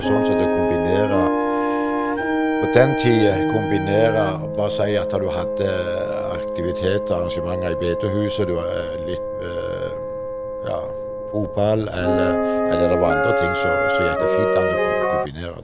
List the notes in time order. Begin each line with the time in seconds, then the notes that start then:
0.00 C4 D#4 G#4 G#5
1.07 D4 F4 A#4
2.16 D#4 G5
3.29 D#3
4.34 G#3 C5 G#5
12.00 C4 G#4 D#5
13.08 C#4 C#5 F5
14.15 F#3 A#4 D#5
14.72 G#4 C5
15.01 F#4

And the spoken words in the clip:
sånn sett å kombinere På den tida kombinere Bare si at du hadde aktiviteter, arrangementer i bedehuset, du var eh, litt eh, ja, fotball, eller, eller, det var andre ting, så, så gikk det fint an å kombinere